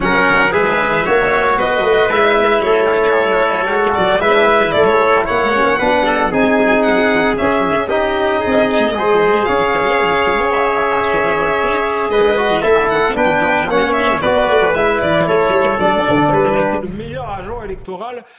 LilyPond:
<<
  \new Staff \with { instrumentName = "violin" } { \time 4/4 \tempo 4 = 114 fis''4 e''2 dis''4 | e''4 cis''2~ cis''8 d''8 | e''4 d''16 cis''8. fis''2 | gis''4 fis''4 e''4 dis''4~ |
dis''2 f''2 | e''2. dis''4 | e''8 fis''8 g''4 fis''8 e''8 d''4 | e''8 d''8 cis''4 d''4 b'4 | }
  \new Staff \with { instrumentName = "trumpet" } { \time 4/4 ais'4 b'4 cis''4 b'4~ | b'4 a'2. | b'4 a'4 cis''4 b'8 a'8 | gis'2. g'4 |
gis'4 c''4 cis''2~ | cis''2. b'4 | a'4 b'4 cis''4 b'4~ | b'4 a'2~ a'8 g'8 | }
  \new Staff \with { instrumentName = "trombone" } { \time 4/4 cis'4 gis'4 fis'2 | e'2. fis'4 | e'2~ e'8 cis'8 d'4 | dis'2 cis'4 dis'4~ |
dis'4 gis'2.~ | gis'2.~ gis'8 fis'8 | e'4 d'4 cis'4 fis'4 | e'2 d'2 | }
  \new Staff \with { instrumentName = "tuba" } { \time 4/4 fis4 gis4 ais4 b8 a8 | gis4 a2 gis8 fis8 | gis4 a4 ais4 b4 | c'2 cis'2 |
c'4 gis4 cis'2~ | cis'2. gis4 | a4 b4 ais4 b8 a8 | gis8 e8 a8 g8 fis8 d8 g4 | }
>>